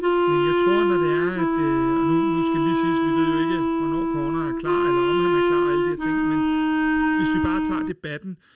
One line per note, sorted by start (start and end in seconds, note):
0.00 1.32 F4
1.35 4.64 E4
4.64 5.96 F4
5.96 7.91 D#4